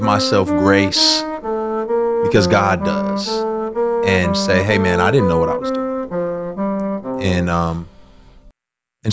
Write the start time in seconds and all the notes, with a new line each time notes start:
0.00 C4
0.44 D4
0.95 D#4
1.42 A3
1.86 A#3
2.33 F3
2.78 G3
3.24 A3
3.74 A#3
4.21 G3
4.67 A3
5.16 B3
5.60 C4
6.10 F3
6.55 G3
7.01 C3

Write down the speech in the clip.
myself grace because God does and say, hey man, I didn't know what I was doing. And um, and